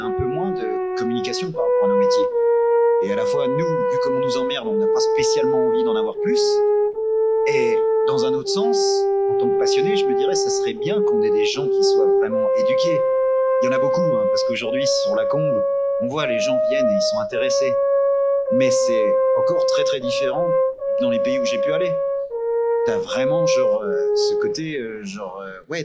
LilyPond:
\new Staff \with { instrumentName = "horn" } { \time 4/4 \tempo 4 = 78 fis'2 b'4 ais'4 | b'2 a'2 | gis'4 a'2 g'4~ | g'2 gis'4 g'4 |
c''2. cis''4~ | cis''4 dis''4. cis''4. | c''2 cis''8 c''8 cis''4~ | cis''4 ais'4 c''4 gis'4 | }